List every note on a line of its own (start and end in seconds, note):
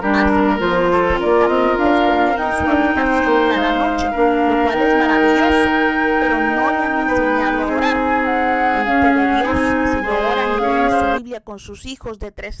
0.00 0.60 G3
0.00 0.58 D4
0.00 0.31 G4
0.00 0.59 A#4
0.32 0.91 A#4
0.58 1.19 F3
0.58 2.35 F4
0.58 1.18 C5
0.92 1.19 A4
1.19 1.48 A#3
1.19 2.95 A#4
1.19 1.47 D5
1.47 1.76 C4
1.47 1.76 D#5
1.76 2.35 D4
1.76 2.37 F5
2.37 2.66 D#4
2.37 4.13 D#4
2.37 3.54 G5
2.66 2.94 D4
2.94 3.24 C4
2.94 4.11 C5
3.25 3.54 A#3
3.54 4.13 G#3
3.54 4.71 F5
4.11 4.73 A#3
4.11 4.71 D4
4.11 7.05 A#4
4.71 6.48 D#3
4.71 8.83 D#4
4.71 7.65 G5
6.48 7.06 D#4
7.07 7.66 B3
7.07 7.66 B4
7.67 8.85 C4
7.67 10.02 G#4
7.67 8.24 G#5
8.24 8.83 F#5
8.84 9.42 C#4
8.84 9.45 C#4
8.84 9.13 F5
9.15 9.43 F#5
9.42 10.03 C4
9.42 10.00 D#4
9.42 10.58 G#5
10.02 10.58 G#3
10.02 11.18 G#4
10.02 10.61 C5
10.58 11.17 C#4
10.58 10.90 C#5
10.58 11.16 F5
10.90 11.18 C5